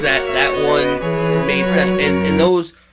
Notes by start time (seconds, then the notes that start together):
0.00 A#3 F#4 C#5 F#5
0.26 E5
0.52 B3 D#5
0.76 B4
1.00 E3 G#4 C#5
1.47 F#3 F#4
1.98 F#2 A#4
2.25 E4